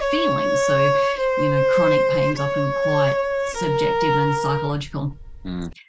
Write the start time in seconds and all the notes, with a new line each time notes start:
0.00 C#5
1.17 C5
2.36 C#5
3.53 A#4